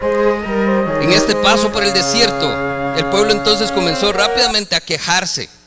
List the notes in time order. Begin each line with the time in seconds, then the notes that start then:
0.00 G#3 G#4 C5 D#5
0.42 G3 A#4
0.66 C5
0.85 D#3 G#4 C#5
1.09 G4
1.28 G#3 G#4 C5
1.71 C#3 C#5 F5
3.67 C#4
3.89 C4
4.10 A#3 A#4 F#5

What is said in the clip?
En este paso por el desierto, el pueblo entonces comenzó rápidamente a quejarse,